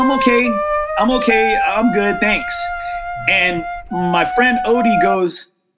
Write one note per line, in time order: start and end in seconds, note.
0.00 0.42 C5
0.43 0.86 D5
0.86 1.07 D#5
1.10 1.28 D5
1.28 1.70 G5
1.70 3.84 F5
3.88 4.73 F#5
4.73 5.15 F5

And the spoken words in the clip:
I'm okay. I'm okay. I'm good. Thanks." And my friend Odie goes,